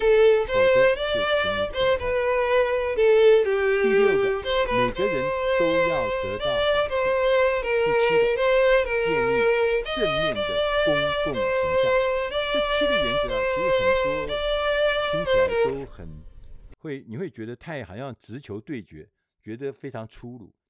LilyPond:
\new Staff \with { instrumentName = "violin" } { \time 4/4 \tempo 4 = 122 a'4 c''4 d''4. c''8 | b'2 a'4 g'4~ | g'4 c''8 b'8 c''2~ | c''4 d''4 c''4. ais'8~ |
ais'4 c''4 ais'2 | dis''4 d''2 c''4~ | c''4 d''2 c''4~ | c''4 d''2 c''8 ais'8 | }